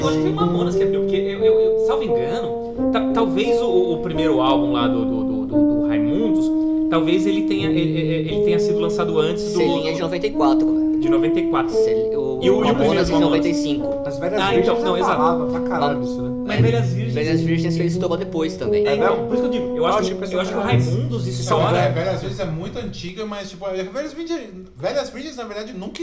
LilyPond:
\new Staff \with { instrumentName = "tuba" } { \time 4/4 \tempo 4 = 87 dis8 f8 g4 a4 ais4 | c'4 ais4 dis'8 d'8 c'4 | d'4 dis'2 dis4 | gis2 cis'4 dis'4 |
e'4 a4 b8 cis'8 d'4 | cis'4 ais4 b2 | b,4 e4 fis4 gis8 ais8 | b4 fis4 b,2 | }